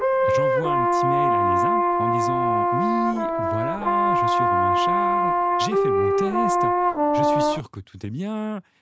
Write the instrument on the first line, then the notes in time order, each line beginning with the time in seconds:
trombone
0.00 C5
0.63 F4
3.15 E4
3.84 F4
5.71 G4
6.32 F4
6.95 D4